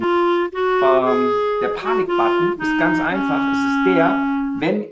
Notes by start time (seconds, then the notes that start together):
0.00 F4
0.52 F#4
1.01 G#4
1.82 F#4
2.06 F4
2.56 D#4
3.09 C#4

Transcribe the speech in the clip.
mal, ähm, der Panikbutton ist ganz einfach. Es ist der, wenn